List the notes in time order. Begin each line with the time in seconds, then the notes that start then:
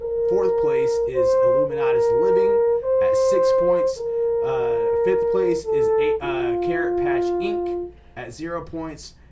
0.00 A#4
1.13 C5
1.69 A#4
2.82 C5
3.96 A#4
5.64 A4
6.22 F4